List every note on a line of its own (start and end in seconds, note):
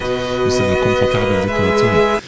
0.00 0.71 B2
0.00 1.49 F#4
0.00 2.19 B4
0.00 1.46 D#5
0.74 1.11 B3
1.12 1.47 A#3
1.47 2.19 G#3
1.47 2.19 G#4
1.47 2.19 E5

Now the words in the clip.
Du bist ja in einer komfortablen Situation.